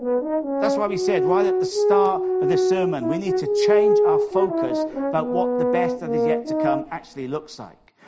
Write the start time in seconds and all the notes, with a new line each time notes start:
0.00 B3
0.21 D#4
0.41 C#4
0.86 F#4
1.71 G#4
2.10 F#4
3.00 E4
3.25 F#4
3.42 G#4
4.31 F#4
4.49 E4
4.68 D#4
4.93 C#4
5.16 B3
6.02 A#3
6.44 D#4